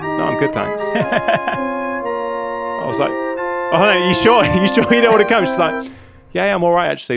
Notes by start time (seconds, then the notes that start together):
0.00 D#4 G4 D#5 A#5
0.52 G#3 G#4 B5
0.78 G4 A#5
0.99 C#4 F4 G#5
1.50 C4 C#5
2.01 A#3 A#5
2.88 E4 G4
3.01 C5
3.36 F4 A5
4.11 E4
4.36 D4 D5
4.59 C4
4.86 A#3 G5
5.36 C4 E4 C5
5.61 A#4